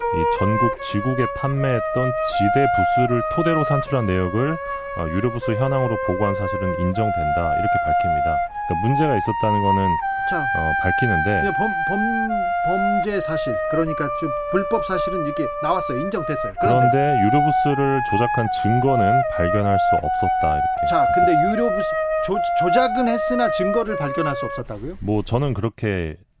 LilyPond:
\new Staff \with { instrumentName = "flute" } { \time 4/4 \tempo 4 = 78 ais'8 c''8 cis''4 dis''4 f''4 | dis''4 cis''2 c''4~ | c''4 f''2 gis''4 | ais''4 g''2. |
f''4 dis''4 d''2~ | d''4 dis''8 f''8 fis''4 gis''4 | fis''8 f''8 dis''8 f''8 fis''4 f''4 | dis''4 f''8. fis''16 dis''4 cis''4 | }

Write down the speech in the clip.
이 전국 지국에 판매했던 지대 부스를 토대로 산출한 내역을 어, 유료부스 현황으로 보고한 사실은 인정된다 이렇게 밝힙니다. 그러니까 문제가 있었다는 거는 자, 어, 밝히는데 범, 범 범죄 사실 그러니까 좀 불법 사실은 이게 나왔어요 인정됐어요. 그런데, 그런데 유료부스를 조작한 증거는 발견할 수 없었다 이렇게. 자, 밝혔습니다. 근데 유료부스 조, 조작은 했으나 증거를 발견할 수 없었다고요? 뭐 저는 그렇게